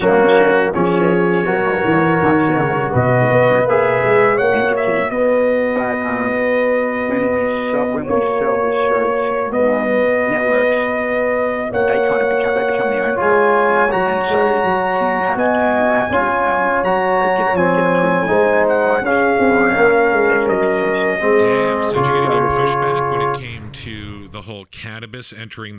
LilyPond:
<<
  \new Staff \with { instrumentName = "trumpet" } { \time 4/4 \tempo 4 = 82 fis'4 cis''2. | dis''4 e''4 fis''8 e''8 dis''4~ | dis''2. cis''4~ | cis''4 dis''2. |
fis''2 gis''4 ais''4~ | ais''4 gis''2 ais''4 | gis''4. fis''8 f''2 | dis''2 cis''2 | }
  \new Staff \with { instrumentName = "horn" } { \time 4/4 cis'4 gis'4 ais'2 | b'2 cis''4 b'4~ | b'2. cis''4~ | cis''4 b'2. |
cis''1~ | cis''4 dis''4 cis''2~ | cis''4 c''4 gis'4 ais'4~ | ais'4 gis'2. | }
  \new Staff \with { instrumentName = "trombone" } { \time 4/4 ais4 cis'4 fis'2~ | fis'4 gis'4 fis'2~ | fis'1~ | fis'1~ |
fis'2 f'4 fis'4~ | fis'2 f'4 fis'4 | c'4 dis'4 cis'2~ | cis'4 c'4 f'2 | }
  \new Staff \with { instrumentName = "tuba" } { \time 4/4 fis4 f4 fis8 e8 dis8 cis8 | b,8 b8 ais8 gis8 ais4 b4~ | b2. ais4~ | ais4 b2. |
ais2 gis4 fis8 gis8 | fis4 b4 cis'4 fis4 | f4 gis4 cis'8 c'8 ais8 gis8 | fis4 gis4 cis2 | }
>>